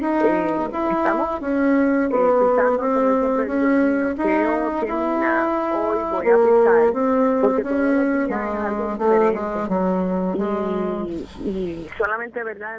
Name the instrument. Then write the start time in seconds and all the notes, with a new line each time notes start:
bassoon
0.00 D#4
0.72 E4
1.41 C#4
2.10 B3
2.80 C4
3.46 C#4
4.17 D#4
4.87 E4
6.24 A#3
6.93 C4
7.62 C#4
8.29 G#3
8.97 A3
9.34 G#3
9.68 F#3
10.37 G#3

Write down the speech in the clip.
eh, estamos eh, pisando, como yo siempre digo, Dios mío, ¿qué, ¿qué mina hoy voy a pisar? Porque todos los días es algo diferente. Y, solamente, ¿verdad?